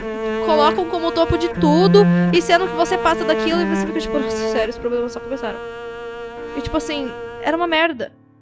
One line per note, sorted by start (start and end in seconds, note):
0.00 0.77 A3
0.77 1.55 A#3
1.55 2.33 F3
2.37 3.11 A#3
3.11 3.50 A3
3.52 3.87 G3
3.87 4.65 A3
4.65 7.76 A#3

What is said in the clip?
colocam como topo de tudo, e sendo que você passa daquilo e você fica tipo, nossa, sério, os problemas só começaram. E tipo assim, era uma merda.